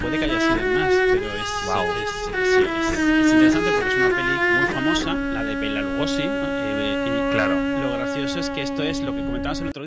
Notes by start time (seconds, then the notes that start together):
0.00 D#4
0.29 E4
0.59 F#4
1.17 G#4
2.33 F#4
2.64 E4
2.94 D#4
3.53 G#4
3.81 F#4
4.10 F4
4.72 D#4
5.02 C#4